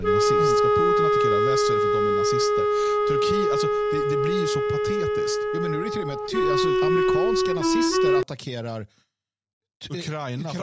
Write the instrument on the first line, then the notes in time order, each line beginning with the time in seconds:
clarinet
0.02 G#4
6.31 F#4
7.59 E4
7.91 F#4